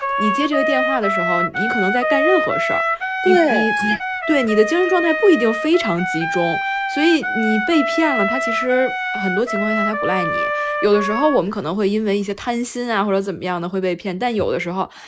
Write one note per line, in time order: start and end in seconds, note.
0.00 0.50 C#5
0.51 1.01 D#5
1.02 1.51 E5
1.53 2.00 F#5
2.00 2.48 D#5
2.48 2.98 E5
3.00 3.47 F#5
3.47 3.97 G#5
3.99 4.22 F#5
4.22 4.47 E5
4.47 5.71 D#5
5.72 5.97 E5
5.97 6.20 F#5
6.20 7.19 G5
7.21 7.70 F#5
7.70 8.68 E5
8.68 9.42 F#5
9.46 9.92 E5
9.92 10.91 D5
10.92 11.41 C#5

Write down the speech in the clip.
你接这个电话的时候，你可能在干任何事儿，你你你。对你的精神状态不一定非常集中，所以你被骗了，他其实很多情况下他不赖你。有的时候我们可能会因为一些贪心啊或者怎么样的会被骗，但有的时候